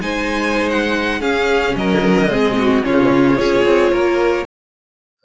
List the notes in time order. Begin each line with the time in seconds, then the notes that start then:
0.00 G#3 D#4 C5 G#5
0.70 F#5
1.19 C#4 G#4 F5
1.75 F#3 A#4 D#5
2.28 G#3 C4 G#4
2.58 F#4
2.83 C#3 C#4 F4 C#5
3.36 C#4 F4 G#4
3.65 C4
3.91 A#3 A#4